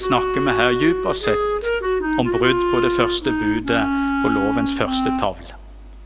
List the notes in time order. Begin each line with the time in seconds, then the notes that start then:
0.00 F#4
1.20 G#4
1.62 A#4
1.81 F#4
2.00 D#4
2.23 F4
2.31 F#4
2.41 F4
3.20 D#4
3.63 C#4
4.83 C4